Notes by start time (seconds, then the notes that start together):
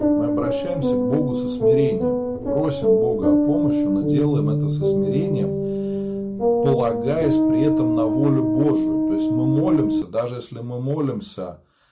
0.00 D4
0.42 C#4
0.81 B3
1.60 A3
2.00 B3
2.45 C#4
2.81 A3
3.22 D4
4.01 D3
4.80 G3
6.39 A#3
7.21 D#4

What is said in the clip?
Мы обращаемся к Богу со смирением, просим Бога о помощи, но делаем это со смирением– полагаясь при этом на волю Божию. То есть мы молимся, даже если мы молимся